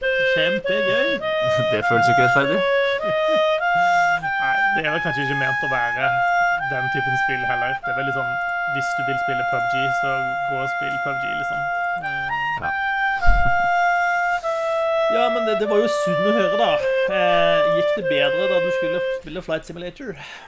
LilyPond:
\new Staff \with { instrumentName = "clarinet" } { \time 4/4 \tempo 4 = 100 c''4 cis''4 dis''4 f''4 | cis''4 dis''4 f''4 g''4 | gis''2 f''4 g''4~ | g''4 f''2.~ |
f''1 | g''8 ais''8 g''4 f''2 | e''2 d''2 | c''8 d''4. c''2 | }